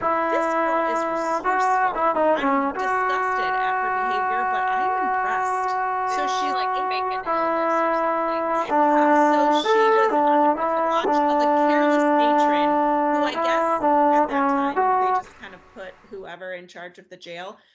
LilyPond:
\new Staff \with { instrumentName = "trombone" } { \time 4/4 \tempo 4 = 126 e'2. fis'4 | e'8 dis'8 cis'8. fis'2~ fis'16~ | fis'1~ | fis'2.~ fis'16 e'8.~ |
e'2~ e'16 d'4.~ d'16~ | d'16 a'4 d'4 e'4 d'8.~ | d'1 | e'4 d'4 cis'4 fis'4 | }